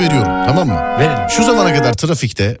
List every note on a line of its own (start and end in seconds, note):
0.00 0.66 F#3
0.00 0.65 C#4
0.00 0.65 A#4
0.00 0.65 F#5
0.65 1.31 G#3
0.65 1.30 B3
0.65 1.28 B4
0.65 1.94 F5
1.28 1.94 A#3
1.28 1.94 D4
1.28 1.60 A#4
1.60 1.93 G#4